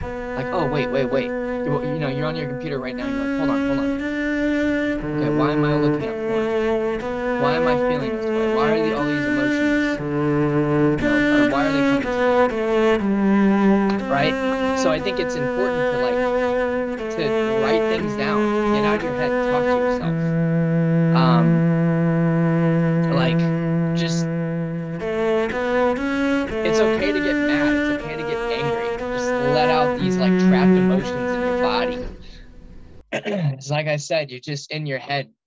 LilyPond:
\new Staff \with { instrumentName = "cello" } { \time 4/4 \tempo 4 = 60 b2. cis'4 | d'4 d4 a4 b4 | a4 d'4 d4 d'8 cis'8 | b8 a8 g4 c'4 b4~ |
b4 a4 gis4 b4 | e1~ | e4 a8 b8 cis'8 a8 d'4 | ais4 b4 fis4 b4 | }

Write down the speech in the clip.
like, oh, wait, wait, wait. You, you know, you're on your computer right now. you're like, hold on, hold on. Okay, why am I looking at porn? Why am I feeling this way? Why are the all these emotions, you know, or why are they coming to me? Right. So I think it's important to like to write things down, get out of your head, talk to yourself. Um, like just it's okay to get mad. It's okay to get angry. Just let out these like trapped emotions in your body. it's like I said, you're just in your head